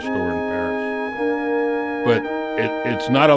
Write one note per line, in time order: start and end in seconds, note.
0.00 1.13 C4
0.00 1.11 D#4
0.00 1.12 G#4
0.00 2.23 G#5
1.12 2.23 A#3
1.12 2.25 D4
1.12 3.34 A#4
2.23 3.34 D#4
2.23 3.34 G5